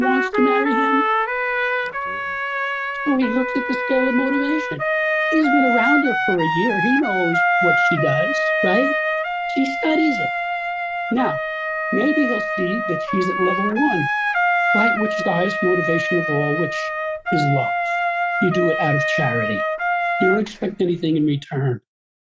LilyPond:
\new Staff \with { instrumentName = "trumpet" } { \time 4/4 \tempo 4 = 94 fis'8 gis'8 a'4 b'4 cis''4~ | cis''4 b'2~ b'8 dis''8~ | dis''8 f''4 fis''8 ais''8 gis''8 fis''8 f''8~ | f''8 dis''2 f''4.~ |
f''4. dis''2~ dis''8~ | dis''8 cis''4 gis''4 f''4 dis''8~ | dis''2. f''4~ | f''4 dis''2 f''4 | }